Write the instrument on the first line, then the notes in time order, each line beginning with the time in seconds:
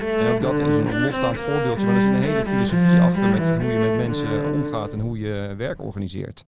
cello
0.00 A3
0.41 D3
0.91 D4
1.11 C4
1.35 A#3
1.76 G3
2.25 A3
2.45 G3
2.71 F3
3.14 G3
3.38 E3
3.62 A3
4.05 D3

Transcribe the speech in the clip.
En ook dat is een losstaand voorbeeldje, maar er zit een hele filosofie achter met hoe je met mensen omgaat en hoe je werk organiseert.